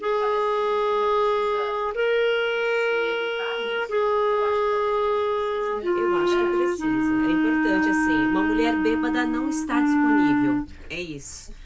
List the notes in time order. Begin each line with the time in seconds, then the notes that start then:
0.00 G#4
1.94 A#4
3.88 G#4
5.82 F4
6.77 D#4
9.68 D4